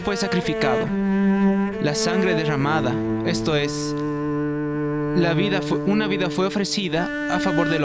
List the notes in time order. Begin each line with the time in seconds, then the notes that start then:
0.00 A#3
0.43 A3
0.87 G3
1.72 A3
2.62 A2
3.48 D3
6.95 D4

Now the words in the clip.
fue sacrificado. La sangre derramada, esto es, la vida una vida fue ofrecida a favor del